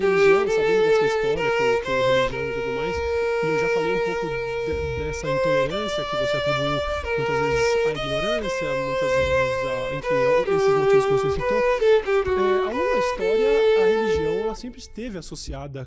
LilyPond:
\new Staff \with { instrumentName = "violin" } { \time 4/4 \tempo 4 = 132 g'4 a'2 ais'4 | c''4 ais'2.~ | ais'2.~ ais'8 c''8~ | c''8 d''2. ais'8~ |
ais'4. dis''4 c''4.~ | c''2 b'4 g'4~ | g'4 b'4 a'8 g'8 fis'4 | b'4 a'2. | }